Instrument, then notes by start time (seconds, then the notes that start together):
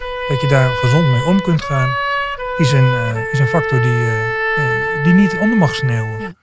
oboe
0.00 B4
1.60 C#5
2.38 B4
3.14 A4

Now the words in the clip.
dat je daar gezond mee om kunt gaan, is een, uh, is een factor die, uh, die niet onder mag sneeuwen. Ja.